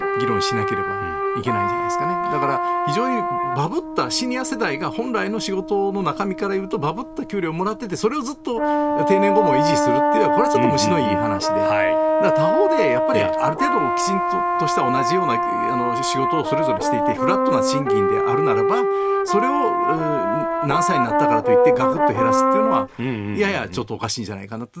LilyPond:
\new Staff \with { instrumentName = "trombone" } { \time 4/4 \tempo 4 = 84 g'2 f'2~ | f'4 dis'2.~ | dis'1 | d'1 |
dis'2. f'4~ | f'2. dis'8 d'8 | c'4 g'2 f'4 | e'4 f'8 d'8 b8 c'16 d'16 c'4 | }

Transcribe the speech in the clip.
議論しなければいけないんじゃないですかね。だから非常にバブったシニア世代が本来の仕事の中身から言うとバブった給料をもらっててそれをずっと定年後も維持するっていうのはこれはちょっと虫のいい話で。だから他方でやっぱりある程度きちんととした同じようなあの仕事をそれぞれしていてフラットな賃金であるならばそれを何歳になったからといってガクッと減らすっていうのはややちょっとおかしいんじゃないかなと。